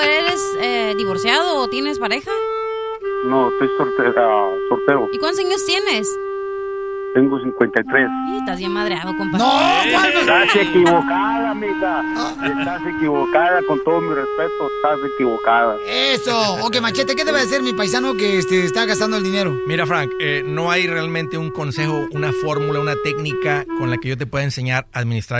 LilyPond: \new Staff \with { instrumentName = "clarinet" } { \time 4/4 \tempo 4 = 80 g'2. a'4 | g'1~ | g'2~ g'8 c'4 f'8 | dis'8 cis'8 dis'8 f'8 dis'8 cis'4 dis'8~ |
dis'8 cis'8 dis'8 f'8 g'8 gis'4.~ | gis'2~ gis'8 fis'4.~ | fis'1~ | fis'4 e'8 fis'8 gis'4 fis'8 e'8 | }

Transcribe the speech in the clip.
eres eh, divorciado o tienes pareja? No, estoy sorte- ah, sortero. ¿Y cuántos años tienes? Tengo 53. Y estás bien madreado, compa. No, Estás equivocada, amiga. Estás equivocada, con todo mi respeto, estás equivocada. Eso. Ok, Machete, ¿qué debe hacer mi paisano que este, está gastando el dinero? Mira, Frank, eh, no hay realmente un consejo, una fórmula, una técnica con la que yo te pueda enseñar a administrar